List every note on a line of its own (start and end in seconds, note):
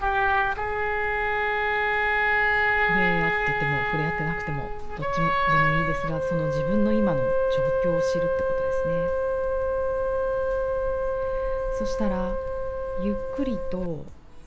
0.00 0.56 G4
0.56 5.01 G#4
5.01 6.11 C#5
6.11 13.86 C5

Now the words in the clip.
触れ合ってても触れ合ってなくてもどっちもでもいいですがその自分の今の状況を知るってことですね。そしたらゆっくりと